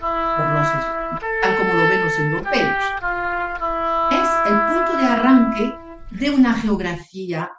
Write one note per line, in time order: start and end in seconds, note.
0.00 1.20 E4
1.21 2.41 A4
2.44 3.01 G4
3.01 3.59 F4
3.59 5.99 E4